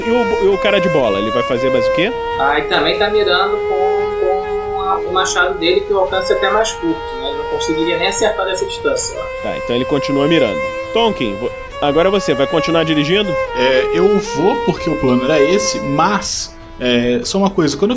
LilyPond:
\new Staff \with { instrumentName = "violin" } { \time 4/4 \tempo 4 = 118 ais'4 c''4 cis''4 c''4 | ais'4 gis'2.~ | gis'1 | c''4 ais'2.~ |
ais'2 c''2~ | c''2. cis''4~ | cis''2 c''8 ais'8 gis'4 | ais'4 c''2. | }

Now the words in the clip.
E o, e o cara de bola, ele vai fazer mais o quê? Ah, e também tá mirando com, com o machado dele, que o alcance é até mais curto, né? Ele não conseguiria nem acertar dessa distância. Tá, então ele continua mirando. Tonkin, agora você vai continuar dirigindo? É, eu vou porque o plano era esse, mas é, só uma coisa, quando eu